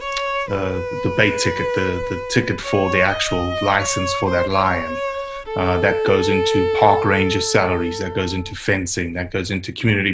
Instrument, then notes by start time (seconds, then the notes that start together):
violin
0.00 C#5
0.47 B4
2.62 C#5
3.09 D#5
3.79 C#5
4.26 C5
4.51 C#5
5.45 A4